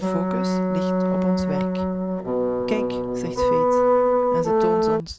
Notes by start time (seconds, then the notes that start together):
0.00 F#3
2.23 B2
3.34 B3
4.44 A3